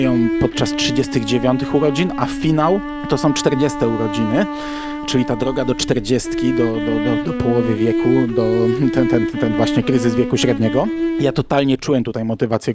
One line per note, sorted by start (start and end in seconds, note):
0.00 0.52 E4
0.53 1.04 D4
1.04 2.59 C#4
2.59 6.21 D4
6.24 6.74 E4
6.74 7.25 D4
7.25 7.76 B3
7.76 8.28 E4
8.29 8.80 F#4
8.81 9.33 E4
9.33 9.81 D4
9.81 10.33 B3
10.35 10.61 C#4
10.62 10.85 D4
10.85 11.36 E4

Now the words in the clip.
ją podczas 39 urodzin, a finał to są 40 urodziny, czyli ta droga do 40, do, do, do, do połowy wieku, do ten, ten, ten właśnie kryzys wieku średniego. Ja totalnie czułem tutaj motywację